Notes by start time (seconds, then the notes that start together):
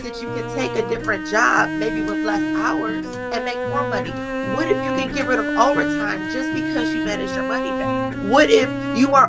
0.00 A#3
1.00 D#4
3.03 B3
4.07 C4
5.10 D4
6.08 D#4
7.10 C4
8.13 C#4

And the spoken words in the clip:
that you can take a different job, maybe with less hours, and make more money? What if you can get rid of overtime just because you manage your money better? What if you are